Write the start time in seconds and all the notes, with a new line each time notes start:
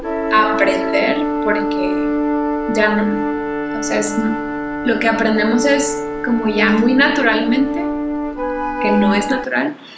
0.00 C#4 E4 A4 E5
1.12 D4 F#5
3.36 D3
7.25 D4
8.34 B3 B4 G#5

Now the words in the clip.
a aprender, porque ya no, o sea, es, lo que aprendemos es como ya muy naturalmente, que no es natural,